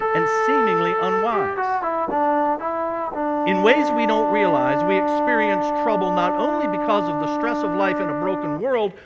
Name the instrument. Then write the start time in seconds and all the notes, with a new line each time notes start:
trombone
0.00 A4
1.31 G4
1.56 F#4
1.82 E4
2.10 D4
2.59 E4
3.14 D4